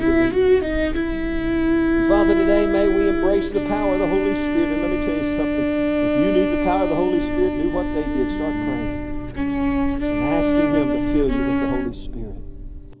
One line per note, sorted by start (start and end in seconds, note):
0.00 0.31 E4
0.31 0.61 F#4
0.61 0.93 D#4
0.94 3.52 E4
3.52 9.33 D4
9.35 10.00 C#4
10.00 11.26 D4
11.26 11.91 C#4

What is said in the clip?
believes. And Father, today may we embrace the power of the Holy Spirit. And let me tell you something if you need the power of the Holy Spirit, do what they did. Start praying and asking Him to fill you with the Holy Spirit.